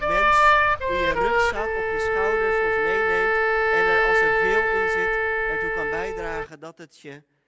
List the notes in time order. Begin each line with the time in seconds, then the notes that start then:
0.00 D5
0.80 C5
1.14 A#4
1.55 A4